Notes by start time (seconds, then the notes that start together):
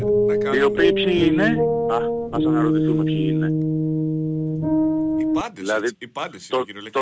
0.00 G#3
0.77 G3
1.17 D#3
1.55 A#3
2.34 D#3
4.62 D#4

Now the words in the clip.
να κάνουν... Οι οποίοι ποιοι είναι; Α, ας αναρωτηθούμε ποιοι είναι. Οι πάντες, Δηλαδή, έτσι, οι πάντες είναι Το, κυριολεκτικά.